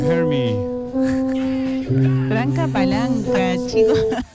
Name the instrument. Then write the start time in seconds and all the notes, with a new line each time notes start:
tuba
0.00 B3
0.92 C4
1.88 C3
2.74 C4
3.26 B3
3.72 A3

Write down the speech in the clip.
hear me? Tranca palanca, chicos.